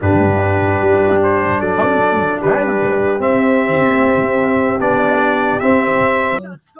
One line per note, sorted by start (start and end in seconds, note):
0.01 0.80 G2
0.01 3.19 D4
0.01 1.59 G4
0.01 1.22 B4
0.80 1.60 G3
1.23 1.60 C5
1.59 2.40 F#3
1.59 2.39 A4
1.59 2.40 D5
2.41 3.19 G3
2.41 6.39 G4
2.41 3.21 B4
3.19 4.79 C4
3.19 4.80 E5
4.79 5.59 B3
4.79 5.60 D4
4.79 5.60 D5
5.60 6.39 C4
5.60 6.39 E5